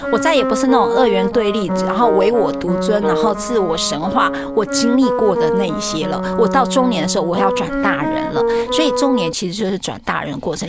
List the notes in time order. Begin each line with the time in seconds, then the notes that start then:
0.01 C#4
0.35 C4
0.67 A#3
1.31 G#3
1.67 F#3
2.00 D#3
2.31 C#3
2.65 F#3
3.00 D#3
3.32 G#3
4.00 C#3
4.64 C#4
5.01 B3
5.33 A#3
5.66 G#3
6.00 F#3
7.32 B3
7.66 C#4
8.00 D#4
8.33 A#3
8.65 B3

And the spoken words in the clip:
我再也不是那种二元对立，然后唯我独尊，然后自我神化。我经历过的那一些了。我到中年的时候，我要转大人了。所以中年其实就是转大人的过程。